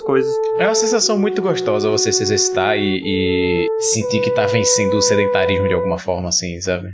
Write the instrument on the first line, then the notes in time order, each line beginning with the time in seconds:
horn
0.00 A4
1.00 F#4
3.01 A4
4.00 B4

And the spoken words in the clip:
coisas. É uma sensação muito gostosa você se exercitar e, e sentir que tá vencendo o sedentarismo de alguma forma, assim, sabe?